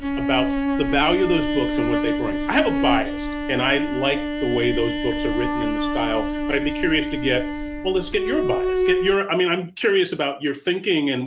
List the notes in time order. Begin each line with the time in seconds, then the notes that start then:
0.00 C#4
1.01 D4
2.52 C#4
3.05 D4
8.13 F#4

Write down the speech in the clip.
about the value of those books and what they bring? I have a bias and I like the way those books are written in the style, but I'd be curious to get well let's get your bias get your i mean i'm curious about your thinking and